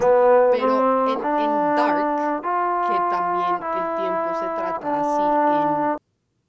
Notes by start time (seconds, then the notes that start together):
0.00 B3
0.58 C4
1.22 D4
2.42 F4
3.60 E4
4.81 D4